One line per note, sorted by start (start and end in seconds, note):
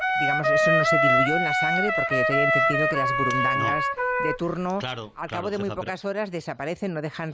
0.00 0.42 F#5
0.43 0.84 D#5
0.84 1.25 E5
1.25 1.88 F#5
1.88 2.09 E5
2.10 2.30 D#5
2.30 2.72 E5
2.72 2.93 D#5
2.93 3.97 C#5
3.97 4.38 B4